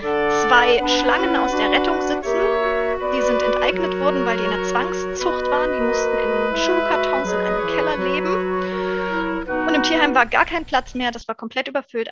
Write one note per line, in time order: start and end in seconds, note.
0.00 0.76 D3
0.00 0.74 A4
0.00 0.75 D5
0.00 2.23 F#5
0.76 1.13 B3
0.76 1.13 D4
0.76 2.21 B4
1.13 1.50 C#4
1.13 1.48 E4
1.48 2.24 D4
1.48 2.22 F#4
2.21 2.98 A#3
2.21 2.59 G4
2.21 2.95 C#5
2.21 2.97 E5
2.59 6.48 F#4
2.99 3.71 B3
2.99 3.73 B4
2.99 3.70 D5
3.70 5.18 F#3
3.70 5.19 A#4
3.70 5.18 C#5
5.18 5.73 B3
5.18 8.71 B4
5.18 6.51 D#5
5.78 6.50 A#3
6.50 7.23 G#3
6.50 6.84 E4
6.50 7.25 E5
6.84 7.21 F#4
7.23 7.60 F#3
7.23 7.96 G#4
7.23 7.58 D#5
7.58 7.95 E3
7.58 9.43 C#5
7.95 9.44 F#3
7.95 9.08 F#4
8.71 9.45 A#4
9.08 9.45 E4
9.45 10.21 B2
9.45 10.20 D#4
9.45 10.21 F#4
9.45 10.19 B4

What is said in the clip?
zwei Schlangen aus der Rettung sitzen. Die sind enteignet worden, weil die in der Zwangszucht waren. Die mussten in Schuhkartons in einem Keller leben. Und im Tierheim war gar kein Platz mehr, das war komplett überfüllt.